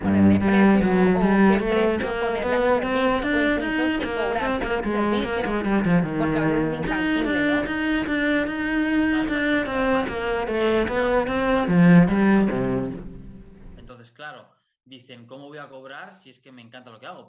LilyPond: \new Staff \with { instrumentName = "cello" } { \time 4/4 \tempo 4 = 149 g,4 g4 fis4 g4 | a4 ais4 b4 c'4 | d'4 dis'4 ais4 c'8 ais8 | gis4 ais8 gis8 g8 f8 dis4~ |
dis4 dis'4 d'4 dis'4 | d'4 dis'2 d'4 | c'4 ais4 a4 b4 | c'4 f4 g4 c4 | }